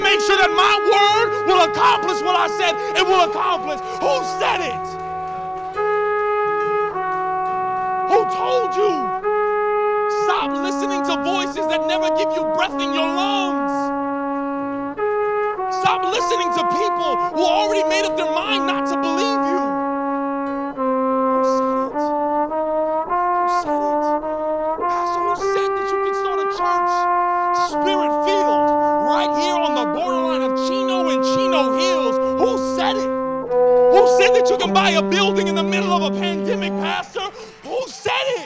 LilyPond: \new Staff \with { instrumentName = "trombone" } { \time 4/4 \tempo 4 = 52 gis'2. fis'4~ | fis'4 gis'4 fis'2 | gis'4 cis'4 dis'4 cis'4~ | cis'4 gis'8 fis'8 f'4 dis'4 |
cis'2 c'4 d'8 dis'8 | f'8 d'8 dis'8 f'8 g'4 f'4 | d'2 c'2~ | c'4 b4 g2 | }